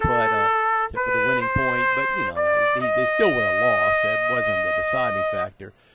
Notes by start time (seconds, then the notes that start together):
0.00 A4
0.95 B4
1.40 C5
2.35 D5
2.80 D#5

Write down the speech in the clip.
putt uh, to, for the winning point. But you know, they, they still would have lost. That wasn't the deciding factor.